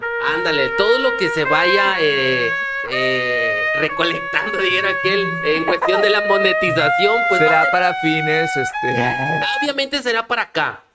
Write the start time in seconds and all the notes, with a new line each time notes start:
0.01 A#4
1.45 C5
1.90 C#5
2.91 D#5
3.88 C#5
5.82 D#5
6.78 F5
7.74 F#5
8.72 G#5